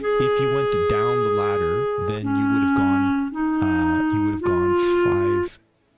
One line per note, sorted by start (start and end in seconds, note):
0.00 2.18 G#4
2.22 3.31 C#4
3.31 4.39 D#4
4.39 5.48 F4